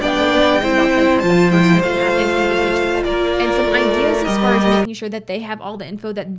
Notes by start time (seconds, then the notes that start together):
0.00 B3 D4 D5 G5
0.62 C4 E4 C5
1.19 F3 F4 A5
1.50 E4 G5
1.82 A3 F4 F5
3.03 A#3 A#4 D5
3.64 A3
4.24 G3 G4 D#5